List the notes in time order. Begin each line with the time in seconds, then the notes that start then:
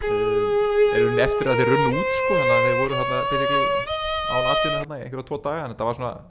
0.01 G#4
1.46 A#4
1.91 C5
2.89 C#5
3.86 D#5